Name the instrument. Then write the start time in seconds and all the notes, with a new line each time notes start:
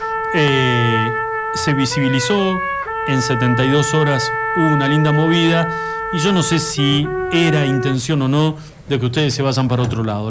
trumpet
0.00 A4
1.90 B4
2.37 C#5
2.85 A4
6.77 G4
7.03 F#4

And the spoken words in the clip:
eh, se visibilizó, en 72 horas hubo una linda movida, y yo no sé si era intención o no de que ustedes se vayan para otro lado.